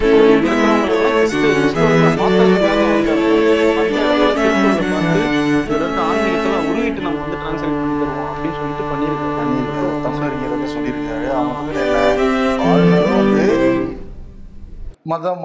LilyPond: <<
  \new Staff \with { instrumentName = "violin" } { \time 4/4 \tempo 4 = 138 a'4 e''4 cis''4 fis''4 | e''4 d''2 cis''4~ | cis''4 d''4 e''4 fis''4~ | fis''4 e''2. |
fis''1~ | fis''1~ | fis''2. d''4 | e''4 d''2 c''4 | }
  \new Staff \with { instrumentName = "violin" } { \time 4/4 e'2. fis'4 | gis'4 a'4 b'4 a'4~ | a'4. gis'8 a'2~ | a'1~ |
a'1~ | a'1~ | a'2. g'4~ | g'4 a'4 g'2 | }
  \new Staff \with { instrumentName = "viola" } { \time 4/4 cis'4 b4 a4 d'8 cis'8 | b4 fis'4 e'2~ | e'4 d'4 cis'4 d'4~ | d'4 cis'2. |
d'1~ | d'1~ | d'1 | c'4. b16 a16 b4 e'4 | }
  \new Staff \with { instrumentName = "cello" } { \time 4/4 a4 gis4 a4 d4 | e4 fis4 gis4 a4~ | a4 b4 a8 g8 fis8 e8 | d4 a2. |
d1~ | d1~ | d2. b4 | c'4 f4 g4 c4 | }
>>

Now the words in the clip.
அவர் இங்க இருக்கிறவங்களெல்லாம் கிறிஸ்து கிறிஸ்தவர்களை மாத்துறதுக்காக வந்தவர். வந்த இடத்துல திருக்குறளை பார்த்து இதுல இருக்க ஆன்மீகத்துல உருவிட்டு நம்ம வந்து டிரான்ஸ்லேட் பண்ணி தருவோம் அப்படின்னு சொல்லிட்டு பண்ணியிருக்காரு. பண்ணியிருக்காரு. சொல்லிட்டு தமிழறிஞர் வந்து சொல்லியிருக்காரு. அவங்க என்ன ஆளுநரும் வந்து. மதம்